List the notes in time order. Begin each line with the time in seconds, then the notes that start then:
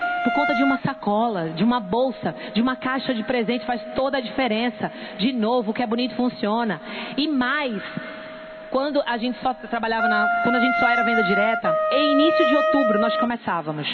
0.00 F5
0.78 D#5
9.98 F5
11.64 D#5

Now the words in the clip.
por conta de uma sacola, de uma bolsa, de uma caixa de presente, faz toda a diferença. De novo, o que é bonito funciona. E mais, quando a gente só trabalhava na, quando a gente só era venda direta, em início de outubro nós começávamos.